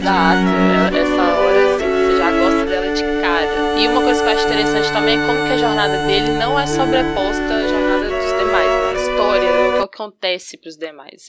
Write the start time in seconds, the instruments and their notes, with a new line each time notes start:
0.00 cello F#3, viola C#4, violin A#4 F#5
0.45 violin E5
0.89 cello B3, viola D4, violin F#4 D5
1.35 viola G4, violin B4
1.77 cello C#4, viola F#4, violin A4 E5
2.22 viola E4
2.66 viola D4, cello D4, violin F#5
4.47 cello D3
6.70 viola E4
7.16 cello D4, viola F#4
7.60 violin B4
8.06 cello A#3, violin C#5 E5
8.94 cello B3, violin B4 D5